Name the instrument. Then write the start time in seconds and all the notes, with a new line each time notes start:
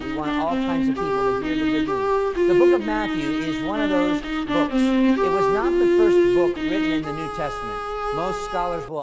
viola
0.00 D#4
0.24 D4
0.47 C4
0.95 G4
1.41 D#4
1.86 G4
2.35 F4
2.80 D#4
3.74 D4
4.23 D#4
4.47 D4
4.69 C4
5.16 G4
5.60 F4
6.56 D#4
7.03 G#4